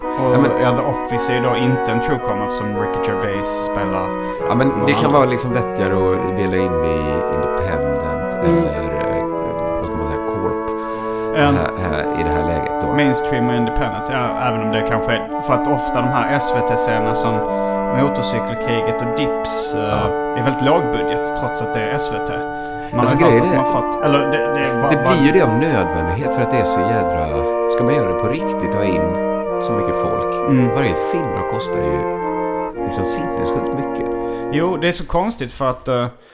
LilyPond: <<
  \new Staff \with { instrumentName = "flute" } { \time 4/4 \tempo 4 = 55 b'4 fis''4 dis''2 | cis''2 dis''4 e''4~ | e''8 d''8 cis''2 fis''4~ | fis''4 e''4 fis''2 |
e''2 fis''2~ | fis''4 a''4 g''2 | f''4 d''4 dis''4 d''4 | c''2 ais'2 | }
  \new Staff \with { instrumentName = "flute" } { \time 4/4 fis'2. b'4~ | b'4 ais'4 b'2 | a'8 gis'8 a'2.~ | a'2. b'4~ |
b'4 a'2.~ | a'4 d''2 ais'4 | c''4 ais'2.~ | ais'4 a'4 f'2 | }
  \new Staff \with { instrumentName = "saxophone" } { \time 4/4 dis'4 cis'4 b8 cis'8 dis'4 | gis'4 fis'2 b4 | e'2. d'4~ | d'4 cis'4 d'2~ |
d'4 cis'4 d'2~ | d'4 f'2 dis'8 d'8 | c'4 f'4 dis'4 f'4 | g'4 f'8 dis'8 cis'2 | }
  \new Staff \with { instrumentName = "bassoon" } { \time 4/4 b4 ais4 b8 ais8 gis8 fis8 | e4 fis4 b8 a8 gis8 fis8 | e4 a4 a,4 d4~ | d4 a4 d'8 cis'8 b8 a8 |
g4 a4 d2~ | d4 d'4 ais4 dis'4 | a4 ais4 g4 f4 | dis4 f4 ais,2 | }
>>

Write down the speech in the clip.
och Ja, men- ja, The Office är ju då inte en truecom eftersom Ricky Gervais spelar... eh, Ja, men det kan annan. vara liksom vettigare att dela in det i independent Mm. eller, vad ska man säga, corp. En- Här, här, I det här läget då. Mainstream och independent, ja, även om det kanske är... För att ofta de här SVT-serierna som Motorcykelkriget och Dips eh, Ja. är väldigt lågbudget trots att det är SVT. Man Alltså, har ju hört att har fått... Eller det, det, var, Det var, blir ju det av nödvändighet för att det är så jädra... Ska man göra det på riktigt och ha in så mycket folk. Mm. Varje filmdag kostar ju liksom sinnessjukt mycket. Jo, det är så konstigt för att eh,